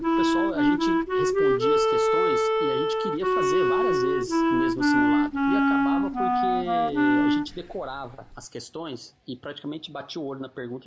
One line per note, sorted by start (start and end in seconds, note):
0.00 0.53 E4
0.53 0.76 D4
0.76 1.03 E4
1.06 1.33 F#4
1.33 1.58 G4
1.58 3.18 A4
3.20 4.26 F#4
4.26 4.75 E4
4.75 5.29 D4
5.32 6.11 C#4
6.11 6.63 B3
6.63 6.90 A#3
6.92 7.45 D4